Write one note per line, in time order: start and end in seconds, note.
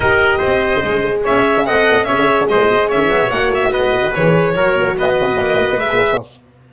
0.00 0.39 D#4
0.00 0.83 G4
0.00 0.38 A#4
0.00 1.21 D#5
0.38 0.83 C4
0.38 1.21 C5
0.83 1.24 G#3
0.83 1.66 G#4
1.23 1.66 C#4
1.23 1.64 C#5
1.23 1.66 E5
1.66 2.04 C4
1.66 2.07 A4
1.66 2.07 D#5
1.66 2.04 F#5
2.04 2.45 C#4
2.04 3.31 G#4
2.04 2.48 C#5
2.04 2.45 E5
2.48 2.90 G#3
2.48 2.88 C5
2.48 2.89 D#5
2.88 3.08 C#4
2.88 3.70 C#5
2.88 3.30 E5
3.08 3.29 B3
3.30 3.70 A#3
3.30 4.14 F#4
3.30 3.51 F#5
3.54 3.72 E5
3.70 4.12 B3
3.70 4.55 B4
3.70 4.13 D#5
4.14 4.54 E3
4.14 4.55 G#4
4.14 4.97 C#5
4.54 4.96 F#3
4.54 5.79 F#4
4.54 4.97 A#4
4.96 5.38 B3
4.96 6.17 B4
4.96 5.79 D#5
5.38 5.78 A#3
5.78 6.17 G#3
5.78 6.17 G#4
5.78 6.17 E5